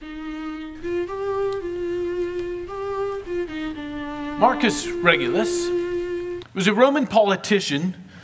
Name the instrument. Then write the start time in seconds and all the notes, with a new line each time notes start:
viola
0.01 D#4
0.82 F4
1.07 G4
1.60 F4
2.67 G4
3.26 F4
3.47 D#4
3.75 D4
4.82 F4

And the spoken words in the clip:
Marcus Regulus was a Roman politician,